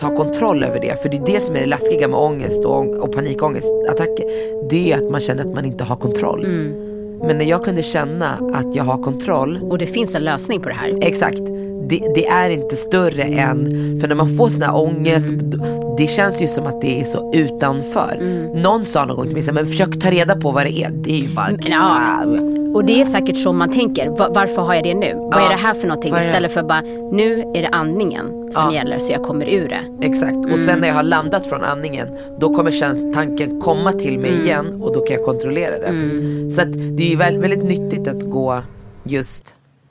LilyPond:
\new Staff \with { instrumentName = "tuba" } { \time 4/4 \tempo 4 = 50 d'8 cis'8 b8 a8 gis4 a4 | gis8 fis8 gis4 ais4 b4 | fis4 g4 a4 d4~ | d4 ais2. |
dis2 dis'8 d'8 c'4 | ais1 | b4 c'4 cis'4 d'4 | g4 a4 d4 g4 | }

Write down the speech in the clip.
ha kontroll över det, för det är det som är det läskiga med ångest och, och panikångestattacker, det är att man känner att man inte har kontroll. Men när jag kunde känna att jag har kontroll, Och det finns en lösning på det här. exakt, det, det är inte större än, för när man får sån här ångest, Mm. det känns ju som att det är så utanför. Någon sa någon gång till mig, men försök ta reda på vad det är. Det är ju bara, ja. Och det är säkert så man tänker. Va- Varför har jag det nu? Vad Ja. är det här för någonting? Det? Istället för bara, nu är det andningen som Ja. gäller så jag kommer ur det. Exakt. Och Mm. sen när jag har landat från andningen då kommer käns- tanken komma till mig Mm. igen och då kan jag kontrollera den. Så att det är ju väl, väldigt nyttigt att gå just